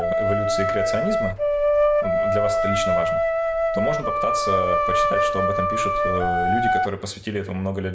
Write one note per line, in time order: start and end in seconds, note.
0.00 1.33 E5
1.38 2.02 D5
2.02 4.02 E5
4.02 6.19 D5
6.19 6.85 F#5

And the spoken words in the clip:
эволюции креационизма, ну, для вас это лично важно, то можно попытаться почитать, что об этом пишут э, люди, которые посвятили этому много лет